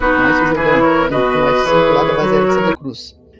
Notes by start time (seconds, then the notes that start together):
0.00 B3 D#4 F#4 B4
0.55 E3 E4 G#4
0.80 A#4 C#5
1.10 B2 F#4 B4 D#5
1.64 E3 G#4 C#5
2.20 F#3 F#4
2.47 A#4
2.63 E4